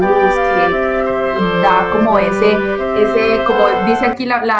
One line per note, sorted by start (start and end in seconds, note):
0.00 0.69 B3
0.00 1.35 G4
0.00 1.04 D5
0.00 0.35 G5
0.35 0.69 F5
0.70 1.39 C4
0.70 1.39 E5
1.05 2.08 C5
1.35 2.08 F3
1.35 2.04 A4
1.35 2.77 D5
2.08 2.77 G3
2.08 3.46 G4
2.08 2.78 B4
2.77 3.46 C4
2.77 4.13 C5
2.77 3.46 E5
3.46 3.80 B3
3.46 4.13 A4
3.46 4.13 F#5
3.80 4.13 A3